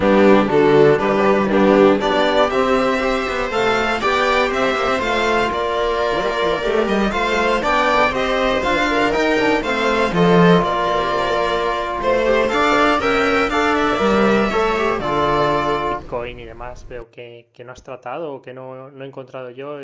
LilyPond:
<<
  \new Staff \with { instrumentName = "violin" } { \time 4/4 \tempo 4 = 120 g'4 a'4 b'4 g'4 | d''4 e''2 f''4 | g''4 e''4 f''4 d''4~ | d''4.~ d''16 dis''8 f''4 g''8.~ |
g''16 dis''4 f''4 g''4 f''8.~ | f''16 dis''4 d''2~ d''8. | c''4 f''4 g''4 f''8 e''8~ | e''2 d''2 | }
  \new Staff \with { instrumentName = "viola" } { \time 4/4 d'4 fis'4 g'4 d'4 | g'2 c''2 | d''4 c''2 ais'4~ | ais'2~ ais'16 c''4 d''8.~ |
d''16 c''4. ais'4. c''8.~ | c''16 a'4 ais'2~ ais'8. | c''4 d''4 e''4 d''4~ | d''4 cis''4 a'2 | }
  \new Staff \with { instrumentName = "trombone" } { \time 4/4 b4 d'2 b4 | d'4 c'4 g'4 a'4 | g'2 f'2~ | f'4~ f'16 g'4 f'4 d'8.~ |
d'16 g'4 f'4 dis'8 d'8 c'8.~ | c'16 f'2.~ f'8.~ | f'8 g'8 a'4 ais'4 a'4 | ais'4 a'8 g'8 f'2 | }
  \new Staff \with { instrumentName = "cello" } { \time 4/4 g4 d4 g2 | b4 c'4. b8 a4 | b4 c'8 ais16 c'16 a4 ais4~ | ais4~ ais16 a8 g8 a4 b8.~ |
b16 c'4 d'4 dis'4 a8.~ | a16 f4 ais2~ ais8. | a4 d'4 cis'4 d'4 | g4 a4 d2 | }
>>